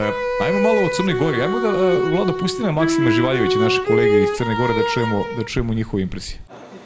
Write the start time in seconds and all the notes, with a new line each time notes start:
0.00 B4
1.09 F#4
2.79 E4
3.30 F#4
3.85 G#4
4.38 A#4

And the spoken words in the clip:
ajmo malo o Crnoj Gori. Ajmo da, uh, Vlado, pusti na Maksima Živaljevića, naše kolege iz Crne Gore, da čujemo, da čujemo njihove impresije.